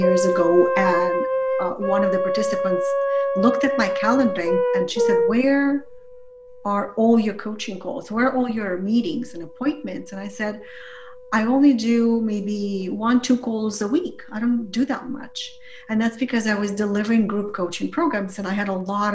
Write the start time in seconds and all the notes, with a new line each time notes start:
0.00 C5
1.80 C#5
4.45 B4
4.95 A#4
5.37 B4